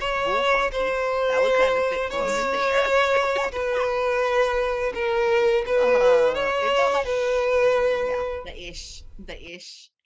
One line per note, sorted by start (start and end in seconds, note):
0.00 0.71 C#5
0.72 2.10 C5
2.10 3.51 C#5
3.51 4.93 B4
4.93 5.64 A#4
5.66 6.34 B4
6.34 7.05 C#5
7.05 8.46 B4